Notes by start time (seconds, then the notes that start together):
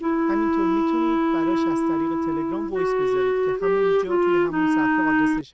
0.00 E4
2.72 F#4
3.59 G4
4.07 F4
4.49 D#4